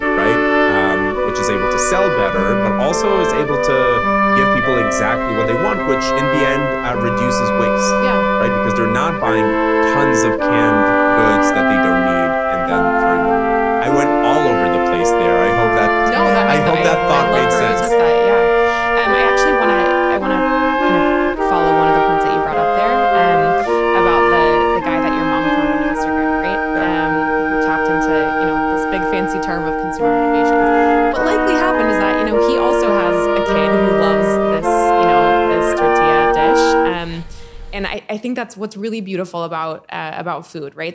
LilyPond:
<<
  \new Staff \with { instrumentName = "flute" } { \time 4/4 \tempo 4 = 52 d''1 | e''2 d''2 | c''4 d''4 e''4 f''4~ | f''1~ |
f''8 g''4 gis''4 g''4 f''8~ | f''8 ais''4 gis''4 g''4.~ | g''2 f''4 dis''4 | d''4 dis''4 f''8. dis''16 g''4 | }
  \new Staff \with { instrumentName = "oboe" } { \time 4/4 a'4 b'4. c''8 d''4~ | d''8 c''16 b'16 c''4 b'2 | a'4 g'2 f'8 g'8 | a'4 d''4. c''4 d''8~ |
d''4. c''4 ais'4 c''8~ | c''8 d''4 c''4 ais'4.~ | ais'2~ ais'8 gis'8 fis'8 gis'8 | ais'2 c''4 d''8 ais'8 | }
  \new Staff \with { instrumentName = "clarinet" } { \time 4/4 fis'2 g'2~ | g'1 | e'4 d'4 c'2 | f'2 ais'4 a'8 ais'8~ |
ais'8 g'8 f'8 dis'8 f'8 g'4 gis'8 | g'8 f'4 dis'2~ dis'8~ | dis'2 d'4 dis'4 | f'4 g'4 f'4. e'8 | }
  \new Staff \with { instrumentName = "bassoon" } { \time 4/4 d'4 b4 g8 a8 b8 g8 | c'4 c4 g2 | a4 b4 c'4 a4 | d'8 c'8 ais8 a8 g8 f4 ais8~ |
ais8 b4 c'8 d'8 dis'4 gis8~ | gis8 ais4 c'8 d'8 dis'4 dis8~ | dis2 ais4 b4 | ais8 gis8 g4 a4 ais4 | }
>>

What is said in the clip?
Right? Um, which is able to sell better, but also is able to give people exactly what they want, which in the end uh, reduces waste. Yeah. Right? Because they're not buying tons of canned goods that they don't need and then throwing them away. I went all over the place there. I hope that No, that I made, hope that thought I made loved where sense. you took that. Yeah, um, I actually want to. I want to kind of follow one of the points that you brought up there um, about the the guy that your mom found on Instagram, right? Yeah. Um, who tapped into you know this big fancy term of consumer motivations. What likely happened is that you know he also has a kid who loves this you know this tortilla dish. Um, and I, I think that's what's really beautiful about uh, about food, right?